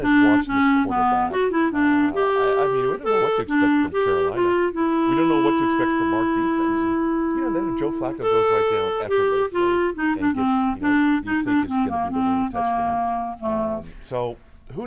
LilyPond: \new Staff \with { instrumentName = "clarinet" } { \time 4/4 \tempo 4 = 139 d'4 cis'4 b4 fis'8 e'8 | d'4 g'2 a'4 | d'4 g'4 f'4 e'4~ | e'1~ |
e'2. a'4~ | a'4 g'4 f'4 dis'8 d'8 | c'4 d'4 dis'8 d'8 c'8 ais8 | c'4 ais2 a4 | }